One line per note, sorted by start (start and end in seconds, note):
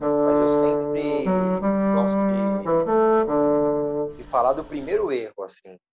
0.00 1.22 D3
1.25 1.60 F#3
1.60 2.62 G3
2.64 2.85 E3
2.85 3.26 A3
3.26 4.07 D3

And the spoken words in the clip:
Mas eu sempre gosto de, de falar do primeiro erro, assim.